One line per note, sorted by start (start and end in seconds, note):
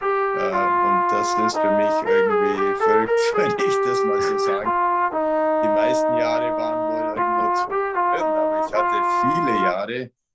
0.01 0.52 G4
0.52 1.54 F4
1.54 2.05 D#4
2.05 2.29 A#4
2.29 2.55 G#4
2.57 2.79 G4
2.79 3.05 A4
3.07 3.32 A#4
3.33 3.58 G#4
3.58 4.60 G4
4.65 5.12 F4
5.12 7.17 D#4
7.17 7.68 F4
7.70 7.94 G4
7.94 8.18 F4
8.18 8.70 D#4
8.75 9.74 F4